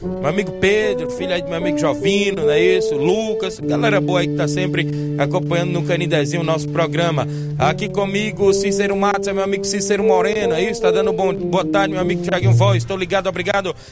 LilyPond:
\new Staff \with { instrumentName = "tuba" } { \time 4/4 \tempo 4 = 150 fis2 b4 cis'4 | d'4 g4 a2~ | a4 d2.~ | d1~ |
d2. fis4~ | fis4 g2.~ | g4 a4 ais4 a4 | g8 f8 dis4 f4 ais,4 | }